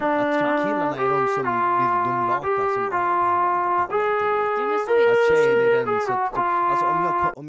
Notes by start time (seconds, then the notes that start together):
0.00 D4
0.97 G4
1.44 F4
2.42 G4
2.91 F4
3.90 G#4
4.87 A#4
5.86 G#4
6.07 F#4
6.35 F4